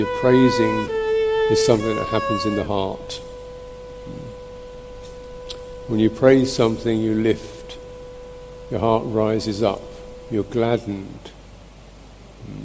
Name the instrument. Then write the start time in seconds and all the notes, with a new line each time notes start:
violin
0.00 B4
0.87 A4
1.79 C#5
2.65 B4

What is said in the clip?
of praising is something that happens in the heart. When you praise something, you lift, your heart rises up, you're gladdened.